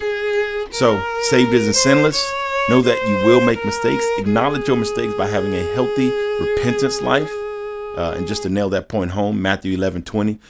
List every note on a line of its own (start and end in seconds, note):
0.00 0.66 G#4
0.71 1.73 A#4
1.73 2.09 C5
2.11 2.82 C#5
2.82 3.53 C5
3.53 4.24 A#4
4.24 8.48 G#4